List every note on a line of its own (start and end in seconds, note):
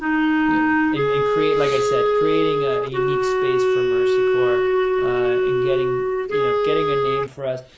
0.00 0.95 D#4
0.95 2.88 G#4
2.92 6.29 F#4
6.29 7.25 G#4